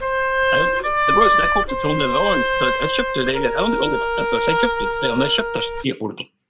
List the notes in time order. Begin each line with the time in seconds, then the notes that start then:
0.00 C5
0.82 D5
1.67 C5
3.33 A#4